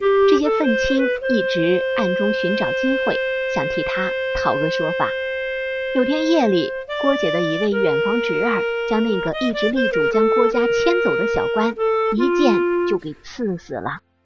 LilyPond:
\new Staff \with { instrumentName = "clarinet" } { \time 4/4 \tempo 4 = 148 g'4 a'8 c''4 b'8 c''4~ | c''1~ | c''1~ | c''1~ |
c''4 d''2 ais'4~ | ais'2. dis''8 d''8 | c''8 ais'8 a'4 ais'2~ | ais'4 a'4 f'2 | }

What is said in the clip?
这些愤青一直暗中寻找机会，想替他讨个说法。有天夜里，郭姐的一位远房侄儿将那个一直力主将郭家迁走的小官一剑就给刺死了。